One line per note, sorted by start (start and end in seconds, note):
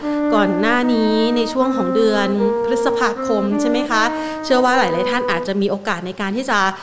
0.00 0.78 D4
0.81 1.58 D#4
1.58 2.36 C4
2.37 3.15 A#3
3.15 3.50 C4
3.50 3.88 D4
3.88 4.66 D#4
4.68 5.45 B3